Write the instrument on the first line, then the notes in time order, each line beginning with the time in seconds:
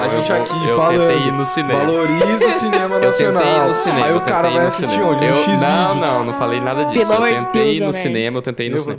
trombone
0.00 D#4
0.48 F4
0.97 F#4
1.94 E4
2.41 F#4
2.89 B4
3.38 A4
3.85 F#4
4.35 E4
4.84 D4
6.26 C#4
6.73 D4
6.95 E4
7.20 F#4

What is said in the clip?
a gente eu vou- aqui eu falando, tentei ir no cinema. valoriza o cinema Eu nacional. tentei ir no cinema. Aí eu o cara tentei vai assistir cinema. onde? Eu, No X não, não, não falei nada disso. Pelo eu tentei Deus, ir no Leonardo. cinema, eu tentei ir no Eu cinema.